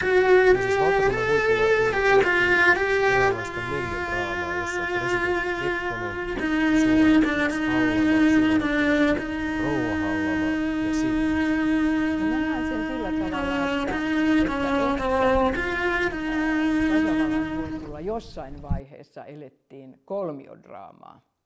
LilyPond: \new Staff \with { instrumentName = "cello" } { \time 4/4 \tempo 4 = 108 fis'4 g'4 a'4. g'8 | f'4 g'4 f'2~ | f'2.~ f'8 dis'8~ | dis'4 d'8 dis'2 d'8~ |
d'8 dis'2.~ dis'8~ | dis'1 | cis'4 dis'4 cis'4 c'4 | f'4 dis'2. | }